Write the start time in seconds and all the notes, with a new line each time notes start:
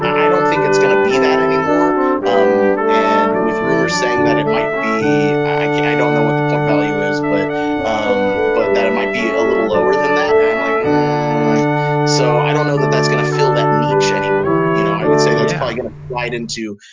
0.00 F#3 D4 A4
0.53 G3 G4 B4
1.09 C4 E4 A4
1.65 D4 F#4
1.95 C4
2.20 G3 B3 D4 G4
2.76 A3 A4
3.33 F#3 D5
3.59 E3 E4
3.88 F#3 D4 F#4
4.17 D3
4.43 A3 A4 E5
4.74 C#4
5.00 D3 D4 F#5
6.66 D4
7.22 E5
7.49 F#5
7.78 C#4
8.02 B3 B4
8.35 A3
8.59 G3 E5
9.14 A3 C#4 A4
9.44 G3
9.70 F#3 D4 D5
10.26 A3 E5
10.53 C#4
10.83 D3 D4 F#5
12.74 A3 F#4 D5
13.31 D4 A4
13.87 G3 G4 B4
14.43 E3 E4 C#5
14.97 D3 A3 F#4 D5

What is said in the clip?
I don't think it's going to be that anymore. Um, and with rumors saying that it might be, I, I don't know what the point value is, but um, but that it might be a little lower than that. And I'm like, mm. so I don't know that that's going to fill fill that niche anymore. You know, I would say that's yeah. probably going to slide into